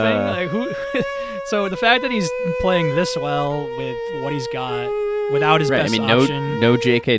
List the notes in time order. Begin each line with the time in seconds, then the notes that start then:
0.00 C#5
1.73 B4
3.50 A#4
4.67 G#4
5.85 A#4